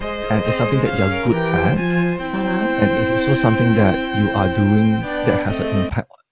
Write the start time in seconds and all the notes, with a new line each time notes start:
0.00 G#3 G#4 C5 D#5
0.25 A#3
0.45 C4
0.66 G#3
0.84 C#4 F5
1.10 A#4
1.30 E3 G4 G5
1.55 C5
1.76 F3 F4 G#5
2.18 C4 E4 G5
5.01 B3 D4 D5
5.46 A3 C4 D#5